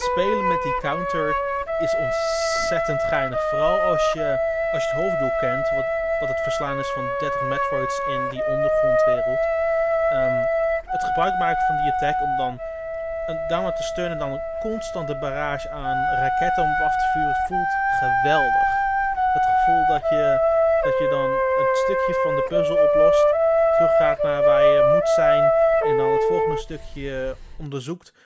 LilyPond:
\new Staff \with { instrumentName = "flute" } { \time 4/4 \tempo 4 = 72 b'4 cis''4 e''2 | dis''4 e''2. | cis''2 dis''4 e''4~ | e''4 fis''2 e''4~ |
e''2. fis''4~ | fis''4 g''2 fis''4 | e''4 c''2 d''4 | e''4 d''4 e''4 a'4 | }